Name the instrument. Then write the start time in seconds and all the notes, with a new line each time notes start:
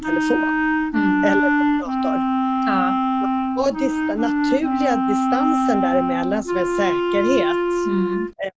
clarinet
0.00 D#4
0.91 D4
1.84 C4
3.70 D#4
4.15 D4
4.60 C4
6.45 F4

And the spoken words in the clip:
telefon mm. eller på en dator. Ja. Och dista naturliga distansen däremellan som är säkerhet. Mm. Eh,